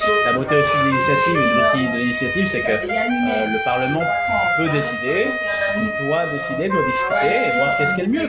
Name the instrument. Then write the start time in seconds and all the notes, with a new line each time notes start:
trumpet
0.00 D#5
0.47 D5
0.91 C5
1.34 D5
1.76 D#5
2.88 F5
3.09 G5
3.99 F5
4.65 D#5
6.69 C5
7.10 F5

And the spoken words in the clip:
La beauté aussi de l'initiative l'outil de l'initiative, c'est que euh, le Parlement peut décider, doit décider, doit discuter et voir qu'est-ce qui est le mieux.